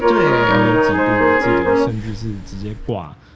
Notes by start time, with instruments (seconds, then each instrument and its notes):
0.00 bassoon A#3, clarinet F4, oboe A#4, flute C#5
0.24 bassoon G#3
0.45 bassoon G3, clarinet D#4
0.71 bassoon D#3
0.91 bassoon G#3, oboe G#4, flute C5
1.18 bassoon A#3
1.39 bassoon C#4, clarinet F4, flute A#4
1.63 bassoon A#3, clarinet C#4, flute C5
1.77 flute C#5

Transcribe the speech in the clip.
对然后有几部我记得，甚至是直接挂